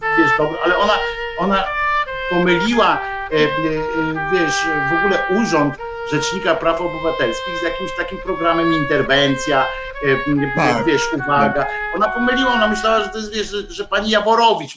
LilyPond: \new Staff \with { instrumentName = "oboe" } { \time 4/4 \tempo 4 = 145 a'4 ais'2. | d''4 c''4 ais'8 gis'8 g'4 | c''4 ais'4 g'2~ | g'2 ais'2 |
c''1 | cis''2 c''2 | cis''4 gis'4 ais'4 fis'4 | gis'4 fis'2. | }